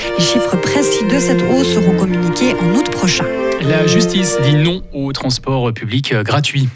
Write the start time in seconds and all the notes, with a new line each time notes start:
0.00 A#3 F4 A#4 D5
0.50 D#3 G4 C5
1.03 F3 F4
1.56 F2 A4
1.81 D#4
2.06 A#2 D4 F4 A#4
2.60 A#3
3.10 A3 C4 C5
3.36 G4
3.61 F3 F4 A4 D#5
4.16 A#3 A#4 D5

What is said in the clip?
Les chiffres précis de cette hausse seront communiqués en août prochain. La justice dit non au transport public euh, gratuit.